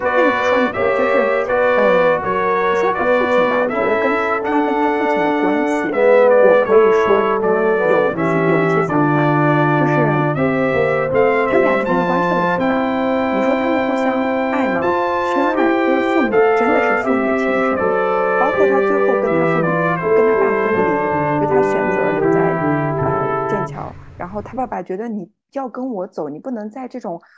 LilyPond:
<<
  \new Staff \with { instrumentName = "trumpet" } { \time 4/4 \tempo 4 = 81 d''4 e''4 d''4 cis''4 | d''4 e''4 fis''2 | e''8 d''8 cis''4 d''4 e''4 | d''2 e''4 f''8 e''8 |
a''4 g''2. | a''4 g''4 f''4 e''4 | d''2 e''8 d''8 c''4~ | c''4 b'4 g'4 a'4 | }
  \new Staff \with { instrumentName = "horn" } { \time 4/4 b'4 cis''4 b'4 ais'4 | b'4 a'2. | b'4 a'2 g'4 | f'2 c''2~ |
c''1~ | c''2~ c''8 d''8 e''8 c''8~ | c''4. b'4. a'4~ | a'4 g'2. | }
  \new Staff \with { instrumentName = "trombone" } { \time 4/4 fis'4 g'4 fis'2~ | fis'4 e'4 d'2 | b4 e'4 a8 b8 cis'4 | d'2 g'4 c'4 |
f'4 e'2. | f'4 g'4 a'4 g'4 | a'4 g'4. f'8 e'4 | d'2 e'2 | }
  \new Staff \with { instrumentName = "tuba" } { \time 4/4 b4 ais4 b4 fis4 | b4 cis'4 d'2 | gis4 a8 g8 fis4 e4 | d2 c'8 ais8 a8 g8 |
f4 c'2. | f'4 e'4 a8 b8 c'4 | fis4 g4 e4 a8 g8 | fis8 d8 g8 fis8 e8 d8 cis4 | }
>>